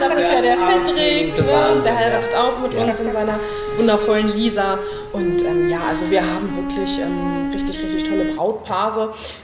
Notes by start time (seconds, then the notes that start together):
0.00 F4
1.29 G#4
1.92 A#4
2.58 G#4
5.16 F4
5.78 D#4
6.47 C#4
7.73 D#4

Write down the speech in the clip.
Das ist ist ja der Cedric, ne? Wahnsinn, der heiratet ja. auch mit Ja. uns in seiner wundervollen Lisa. Und ähm, ja, also wir haben wirklich ähm, richtig, richtig tolle Brautpaare.